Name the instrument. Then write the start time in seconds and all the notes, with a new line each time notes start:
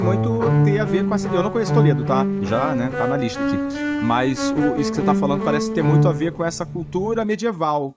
double bass
0.00 A2
0.44 D3
0.84 G3
1.27 F#3
1.67 D3
2.05 G3
2.49 C4
2.92 B3
3.33 C#4
3.73 D4
4.35 C#4
4.58 B3
4.76 A3
4.98 G3
5.39 A3
5.82 D3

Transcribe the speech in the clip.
muito ter a ver com essa. Eu não conheço Toledo, tá? Já, né? Tá na lista aqui. Mas o, isso que você tá falando parece ter muito a ver com essa cultura medieval,